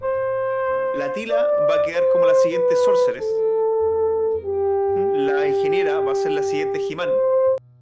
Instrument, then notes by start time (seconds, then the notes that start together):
horn
0.01 C5
1.29 D5
1.92 C5
2.50 B4
3.18 A4
4.43 G4
6.97 C5